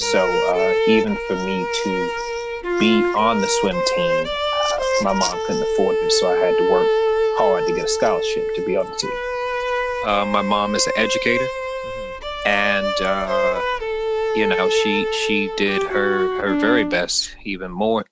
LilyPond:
\new Staff \with { instrumentName = "violin" } { \time 4/4 \tempo 4 = 113 ais'4 a'4 ais'2~ | ais'4 f'4 ais'4 c''4 | d''4 c''8 ais'8 a'2~ | a'1~ |
a'4 b'2 c''4~ | c''2. d''4~ | d''4 c''8 b'8 a'2~ | a'4. g'8 fis'4 d'4 | }